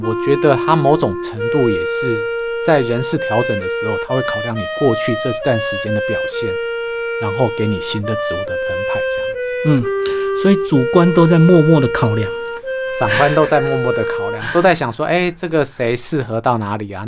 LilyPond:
\new Staff \with { instrumentName = "clarinet" } { \time 4/4 \tempo 4 = 133 f'2. ais'4~ | ais'2. c''4 | ais'4 d''4 dis''2 | cis''4 c''4 ais'2~ |
ais'4.~ ais'16 d''4 c''4~ c''16~ | c''8. b'4 g'2 ais'16~ | ais'1 | c''2 ais'2 | }